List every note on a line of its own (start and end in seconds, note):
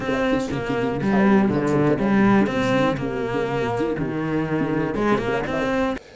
0.00 0.47 C4
0.51 1.00 A#3
1.01 1.49 G3
1.49 1.98 D3
1.99 2.47 G3
2.47 2.96 C4
2.97 3.96 A#3
3.98 4.94 D#3
4.94 5.18 G#3
5.18 5.43 A#3
5.47 5.96 C4